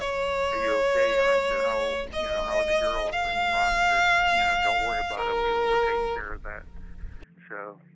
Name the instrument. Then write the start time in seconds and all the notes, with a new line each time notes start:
violin
0.00 C#5
2.12 D#5
3.11 F5
5.17 A#4